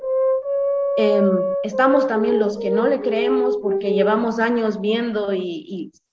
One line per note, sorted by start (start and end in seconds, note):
0.00 0.42 C5
0.42 1.69 C#5
1.70 2.11 C5
2.11 2.54 G#4
2.55 2.98 A#4
2.99 3.61 G#4
3.61 3.82 G4
3.82 4.25 G#4